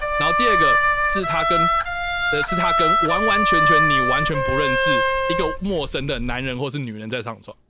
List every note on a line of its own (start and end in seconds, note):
0.00 1.22 D5
1.22 1.84 E5
1.85 2.47 F5
2.47 3.08 E5
3.08 4.32 D5
4.33 5.56 C5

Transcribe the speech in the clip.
然后第二个是他跟，呃，是他跟完完全全你完全不认识一个陌生的男人或是女人在上床。